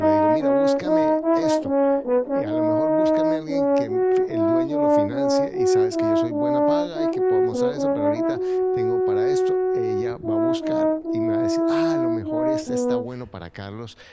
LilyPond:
\new Staff \with { instrumentName = "horn" } { \time 4/4 \tempo 4 = 147 dis'4 cis'4 dis'4 e'8 dis'8 | cis'4 b8 cis'8 dis'2~ | dis'8 cis'4 fis'4 e'4 d'8~ | d'8 cis'4 fis'4 e'4 d'8~ |
d'4 e'8 fis'4 b8 cis'8 d'8 | e'8 fis'2.~ fis'8~ | fis'4 e'4 dis'4 e'4~ | e'2 dis'4 b4 | }